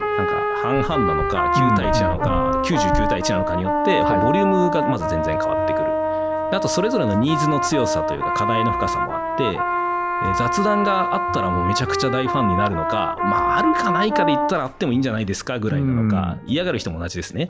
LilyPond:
\new Staff \with { instrumentName = "trombone" } { \time 4/4 \tempo 4 = 132 gis'2 g'4 f'4 | dis'8. d'16 c'4 d'4 dis'4 | d'2. dis'4~ | dis'1 |
f'4 dis'4 f'2 | e'4 f'2.~ | f'2 g'4 f'4 | e'4 f'2 d'4 | }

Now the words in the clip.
なんか半々なのか9対1なのか、うんうん、99対1なのかによって、ボリュームがまず全然変わってくる。あとそれぞれのニーズの強さというか課題の深さもあってえ雑談があったらもうめちゃくちゃ大ファンになるのか、まあ、あるかないかで言ったらあってもいいんじゃないですかぐらいなのか、嫌がる人も同じですね。